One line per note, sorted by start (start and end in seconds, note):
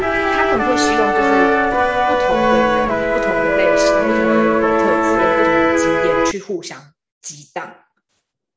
0.00 0.58 E4
0.00 0.58 G4
0.00 0.58 E5
0.00 0.56 G#5
0.56 1.15 D4
0.56 1.72 A4
0.56 2.31 D5
0.56 2.87 F#5
1.15 1.72 C#4
1.72 2.30 B3
1.72 2.87 B4
2.30 2.87 A3
2.30 2.90 C#5
2.87 4.00 G#3
2.87 6.31 E4
2.87 4.61 B4
2.87 3.44 E5
3.46 4.03 D5
4.00 5.15 A3
4.00 5.17 C#5
4.61 5.73 A4
5.17 6.31 E4
5.17 6.31 B4
5.73 6.30 G#4